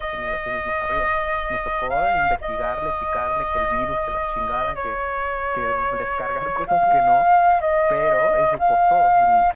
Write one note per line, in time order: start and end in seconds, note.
0.00 1.89 D#5
1.89 2.37 F5
2.41 4.75 D#5
4.75 6.65 C#5
6.67 7.61 F5
7.61 8.56 D#5
8.58 9.53 F5